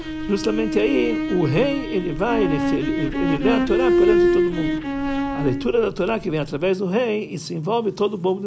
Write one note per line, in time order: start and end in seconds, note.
0.00 2.26 D#4
2.27 2.81 C#4
2.81 3.09 D#4
3.13 3.41 C#4
3.41 3.67 C4
3.67 4.52 F4
4.52 4.80 D#4
4.82 5.67 C#4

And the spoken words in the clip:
Justamente aí o rei ele vai ele ele, ele lê a Torá perante todo mundo. A leitura da Torá que vem através do rei, isso envolve todo o povo de